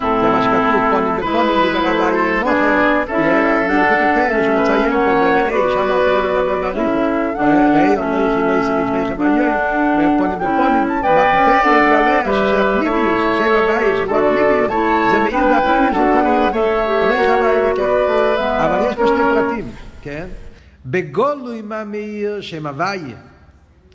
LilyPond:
<<
  \new Staff \with { instrumentName = "flute" } { \time 4/4 \tempo 4 = 98 a'2 b'4 c''4 | d''4 e''4 fis''4 e''4 | fis''4 d''2 e''4 | fis''4 e''2 fis''4~ |
fis''4 g''8. a''16 g''4 fis''4 | e''2. d''4 | a''4 g''4 fis''4 e''4 | fis''8 e''8 d''4 e''8 d''8 cis''4 | }
  \new Staff \with { instrumentName = "oboe" } { \time 4/4 e'2 b'4. a'8 | gis'4 a'2~ a'8 b'8 | cis''4 b'2 a'4~ | a'1~ |
a'2 d''2 | b'4 cis''2 a'4 | cis''4 b'4 a'8 b'8 cis''4~ | cis''4 b'2 ais'4 | }
  \new Staff \with { instrumentName = "clarinet" } { \time 4/4 c'2 e'2 | d'4 e'4 d'4 cis'4~ | cis'4 fis'2 e'4 | d'4 cis'2 d'4~ |
d'4 e'4 b'4 a'4 | g'4 e'4 a'8 g'8 fis'4 | e'4 d'8 e'8 fis'8 gis'8 a'8 g'8 | fis'2 b4 cis'4 | }
  \new Staff \with { instrumentName = "bassoon" } { \time 4/4 a,4 a4 gis4 a4 | b4 cis'4 d'4 a4 | ais4 b2 cis'4 | d'4 a2 d'4~ |
d'4 cis'4 b8 cis'8 d'4 | g4 a2 d4 | a4 b8 cis'8 d'4 a4 | ais4 b8 a8 gis4 ais4 | }
>>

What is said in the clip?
זה מה שכתוב, פונים בפונים דיבר הוויה עמוכם, בלקוטי תרא שהוא מציין פה בראי, שם אל תראה ומדבר באריכוס. ראי אונכי נויסן לפניכם היום, פונים בפונים, מתנתרא יתגלה שהפנימיוס, שם הוויה, שהוא הפנימיוס, זה מאיר בהפנימיוס של כל יהודי. אונכי הוויה ליקחו. אבל יש פה שתי פרטים, כן? בגולוי מה מאיר שם הוויה.